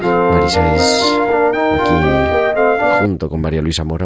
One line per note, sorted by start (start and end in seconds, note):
0.00 0.51 F3
0.00 0.52 C4
0.00 0.52 A4
0.00 1.52 F5
0.52 0.74 A#3
0.52 0.77 D4
0.52 2.03 A#4
0.74 0.99 C4
0.74 1.01 D#4
1.01 1.26 D4
1.01 1.26 F4
1.29 1.52 A#3
1.29 1.54 D4
1.52 1.77 D#4
1.52 1.78 D#4
1.52 2.54 G5
1.78 2.01 D4
1.78 2.02 F4
2.01 2.27 C4
2.01 2.53 G4
2.01 2.79 D#5
2.30 2.54 A#3
2.53 2.79 A3
2.53 2.77 C4
2.53 3.06 F5
2.77 3.06 B3
2.77 3.03 D4
2.77 3.05 D5